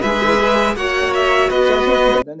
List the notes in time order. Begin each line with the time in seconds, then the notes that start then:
0.00 G#3 G#4 B4 E5
0.75 A#3 F#4 C#5 F#5
1.14 E5
1.49 B3 B4 D#5